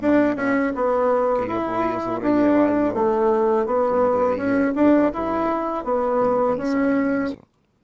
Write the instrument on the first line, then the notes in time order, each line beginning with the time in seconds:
bassoon
0.01 D4
0.36 C#4
0.75 B3
1.47 E4
2.22 D4
2.94 A3
3.66 B3
4.36 C#4
4.75 D4
5.13 E4
5.84 B3
6.57 C#4